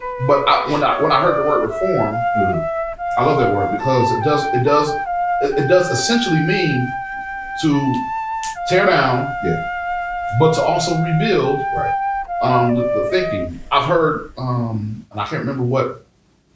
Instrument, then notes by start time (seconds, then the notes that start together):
flute
0.00 B4
0.88 C#5
1.24 D5
1.69 E5
2.11 F5
2.53 E5
2.97 F5
3.79 A5
4.21 G5
4.64 A5
4.86 G5
5.05 F5
5.50 G5
7.71 A5
8.54 F5
11.41 G5
12.26 F5
12.69 D5
13.09 D#5